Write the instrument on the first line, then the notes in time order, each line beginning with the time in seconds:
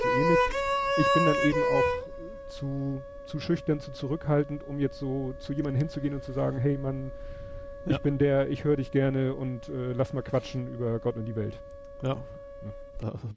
violin
0.00 B4
0.51 C#5
1.51 B4
2.00 C#5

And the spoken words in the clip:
so ähnlich, ich bin dann eben auch äh, zu, zu schüchtern, zu zurückhaltend, um jetzt so zu jemandem hinzugehen und zu sagen, hey Mann, ich Ja. bin der, ich höre dich gerne und äh, lass mal quatschen über Gott und die Welt. Ja. Ja. Da